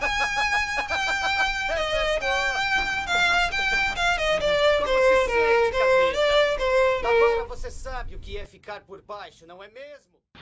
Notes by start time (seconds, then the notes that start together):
0.00 G#5
0.87 G5
1.76 D#5
2.21 G5
3.06 F5
3.51 G5
3.95 F5
4.17 D#5
4.40 D5
4.85 C5
5.27 A#4
5.72 C5
6.13 D5
6.58 C5
7.02 A#4